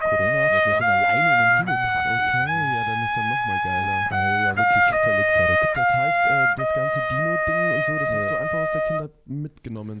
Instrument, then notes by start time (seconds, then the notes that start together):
trumpet
0.00 D#5
0.80 F5
1.66 F#5
2.46 G#5
4.11 F#5
4.56 F5
4.92 D#5
5.75 F5
6.58 D#5